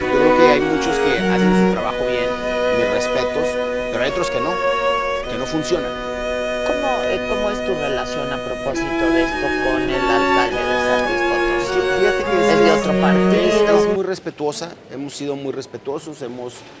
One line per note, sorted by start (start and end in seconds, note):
0.00 0.58 B3
0.00 0.58 D#4
0.00 0.87 F#4
0.00 0.57 B4
0.58 1.16 A#3
0.58 1.18 C#4
0.58 1.75 F#5
0.89 1.18 G#4
1.17 1.75 F#3
1.17 8.73 F#4
1.17 1.76 A#4
1.75 4.07 B3
1.75 4.09 B4
1.75 4.08 D#5
4.07 5.23 A#3
4.07 5.23 C#5
4.07 5.26 C#5
5.23 8.74 B3
5.23 9.91 B4
5.23 8.72 D#5
8.73 9.31 E4
8.73 9.91 G#5
9.31 9.89 D#4
9.31 11.07 F#4
9.89 10.47 C#4
9.89 10.49 C#5
9.89 10.50 A5
10.50 11.07 B3
10.50 11.05 D#5
10.50 11.66 G#5
11.05 12.24 A#3
11.05 11.65 F4
11.05 13.96 C#5
11.65 12.22 F#4
11.65 12.24 F#5
12.22 12.82 G#3
12.22 12.80 G#4
12.22 12.81 F5
12.81 13.37 F#3
12.81 13.37 A#4
12.81 13.96 D#5
13.37 13.95 G#3
13.37 13.96 G#4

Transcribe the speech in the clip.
Yo creo que hay muchos que hacen su trabajo bien, mis respetos, pero hay otros que no, que no funcionan. ¿Cómo, eh, ¿Cómo es tu relación a propósito de esto con el alcalde de San Luis Potosí? Fíjate que es, Es de otro partido. Es, es muy respetuosa, hemos sido muy respetuosos, hemos,